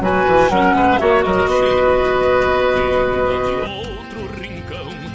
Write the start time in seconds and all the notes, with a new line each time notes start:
0.00 F#3 F#4 B4 G#5
0.27 E3
0.49 F#3 C#4 A#4 F#5
0.74 G#3 B4
0.98 A#3 F#4 C#5 E5
1.25 F#3 A#4 D#5
1.46 B3 B4